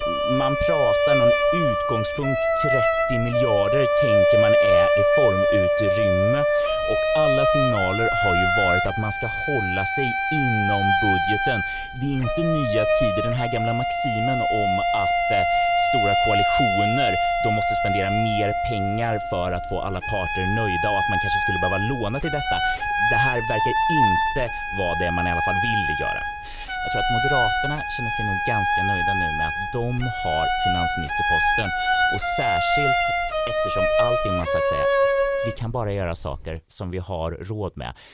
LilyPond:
\new Staff \with { instrumentName = "violin" } { \time 4/4 \tempo 4 = 54 d''2 e''4 d''4~ | d''2 dis''4 f''4 | g''2. dis''4 | f''1~ |
f''2 gis''2 | fis''8 gis''8 a''4 gis''2 | fis''4 gis''2 fis''4 | gis''8 fis''8 f''4 dis''4 cis''4 | }